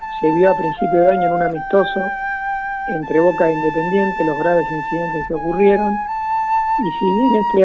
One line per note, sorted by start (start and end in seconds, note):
0.00 0.76 A5
0.76 1.52 F5
1.54 3.01 G5
3.01 5.29 A5
5.33 6.07 G#5
6.07 6.82 A5
6.82 7.58 A#5